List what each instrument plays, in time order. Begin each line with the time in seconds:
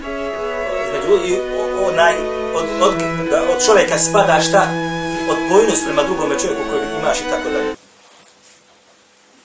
0.00 cello C#4, viola G#4, violin C#5 E5
0.35 cello B3
0.66 cello A#3, viola F#4
1.28 cello B3, violin B4 D#5
1.95 cello A3
2.58 cello G#3, viola E4, violin E5
2.93 cello E3
3.26 cello B3, violin F#5
3.56 viola D#4
3.86 cello E3, viola E4, violin G#5
5.18 cello E4
5.50 cello D#4
5.82 cello C#4, violin C#5
6.13 cello B3
6.46 cello A3, violin F#5
7.09 cello B3, viola D#4, violin B4
7.44 cello C4, violin A4